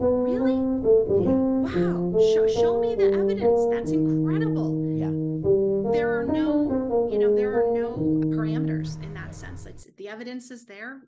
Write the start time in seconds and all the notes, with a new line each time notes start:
0.00 B3
0.39 C4
0.83 A3
1.08 G3
1.19 F3 C4
1.74 F3
2.12 A3
2.55 A#3
2.96 G3
3.41 A#3
3.83 D#3
5.43 G3
5.84 A#3
6.27 D#4
6.46 D4
6.69 C4
6.89 A#3
7.10 G#3
7.52 A#3
7.96 D#3